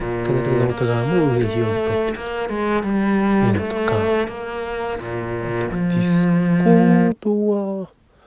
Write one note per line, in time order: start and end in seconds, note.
0.00 0.69 A#2
0.69 1.41 A#3
1.43 2.14 A3
2.15 2.49 A#3
2.49 2.83 G#3
2.83 3.54 G3
3.57 4.27 A3
4.27 4.99 A#3
4.99 5.70 A#2
5.71 7.12 F3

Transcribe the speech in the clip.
必ずノート側も運営費用も取ってると。いうのとか あとまあ Discord は